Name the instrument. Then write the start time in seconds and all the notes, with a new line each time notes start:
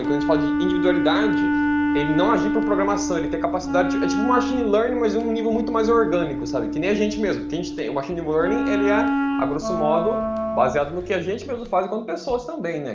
clarinet
0.00 D4
3.62 C#4
4.81 D4
8.39 C#4
9.59 A3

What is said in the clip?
E quando a gente fala de individualidade, ele não agir por programação, ele tem capacidade. de- é tipo um machine learning, mas em um nível muito mais orgânico, sabe? Que nem a gente mesmo. Que a gente tem. O machine learning, ele é, a grosso modo, baseado no que a gente mesmo faz enquanto pessoas também, né?